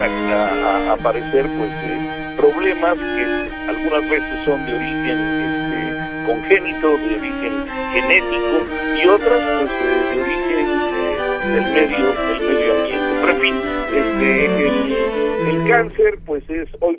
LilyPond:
<<
  \new Staff \with { instrumentName = "violin" } { \time 4/4 \tempo 4 = 121 f''2 g''2~ | g''2 gis''4 g''4~ | g''1~ | g''2.~ g''8 a''8~ |
a''8 ais''4 g''4 f''4 g''8~ | g''8 a''2 g''4. | f''8 e''8 d''4 g''8 f''8 e''4~ | e''4 d''4 c''8 b'4. | }
  \new Staff \with { instrumentName = "violin" } { \time 4/4 b'8 ais'8 gis'8 ais'2~ ais'8~ | ais'1~ | ais'1~ | ais'2.~ ais'8 c''8~ |
c''8 d''4 ais'4 d''4 c''8~ | c''4. d''4. b'8 c''8 | d''4 a'4 g'2 | c''4. b'8 a'4. gis'8 | }
  \new Staff \with { instrumentName = "viola" } { \time 4/4 dis'4 d'4 dis'2~ | dis'2 f'4 dis'4~ | dis'1~ | dis'1~ |
dis'8 f'4 dis'4 ais'8 a'8 g'8~ | g'8 f'2 g'8 f'8 e'8 | d'8 e'8 f'8 e'8 d'4 c'8 d'8 | e'4 a8 b8 c'8 d'8 e'4 | }
  \new Staff \with { instrumentName = "cello" } { \time 4/4 gis4 ais4 dis2~ | dis4 dis'4 d'4 dis'4~ | dis'4 dis2.~ | dis4. dis'4 cis'4 c'8~ |
c'8 ais4 dis'4 d'4 e'8~ | e'8 f'8 e'8 d'8 c'8 b8 g8 a8 | b8 c'8 d'8 c'8 b4 c'8 b8 | a8 g8 fis8 gis8 a4 e4 | }
>>